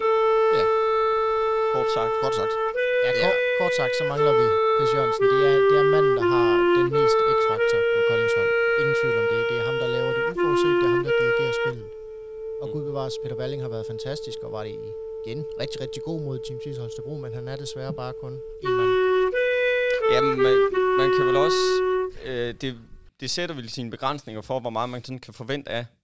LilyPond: \new Staff \with { instrumentName = "clarinet" } { \time 4/4 \tempo 4 = 87 a'1 | b'2 a'4. g'8~ | g'4 f'4 a'4 ais'4~ | ais'2. f'4 |
ais'4 a'2.~ | a'1~ | a'2. fis'4 | b'4 a'8 g'8 fis'2 | }